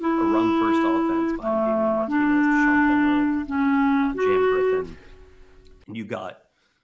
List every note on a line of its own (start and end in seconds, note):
0.00 1.38 E4
1.39 2.08 A3
2.08 3.45 D4
3.45 4.14 C#4
4.14 4.83 F#4